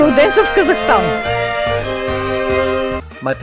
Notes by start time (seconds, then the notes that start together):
0.00 C4 C5 D#5 G5
0.30 A#3
0.63 A3 F5
1.20 A#3 D5
1.26 A#4
1.82 C4 G4 C5 D#5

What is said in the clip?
Роден съм в Казахстан.